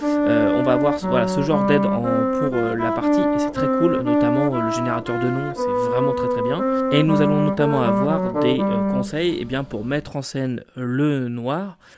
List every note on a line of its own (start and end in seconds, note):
0.00 1.01 D4
1.01 1.49 F#3
1.49 2.00 G3
2.02 2.50 C4
2.50 2.76 F4
2.77 3.00 E4
3.00 3.50 D4
3.54 4.03 C4
4.03 4.51 D4
4.51 5.01 E4
5.05 5.55 F4
5.55 6.56 B3
6.57 7.06 C4
7.06 7.57 G3
7.57 7.82 A3
7.82 8.07 G3
8.07 8.32 F#3
8.32 8.56 D3
8.56 9.07 G3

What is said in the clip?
Euh, on va avoir voilà, ce genre d'aide pour euh, la partie, et c'est très cool, notamment euh, le générateur de noms, c'est vraiment très très bien. Et nous allons notamment avoir des conseils eh bien, pour mettre en scène le noir.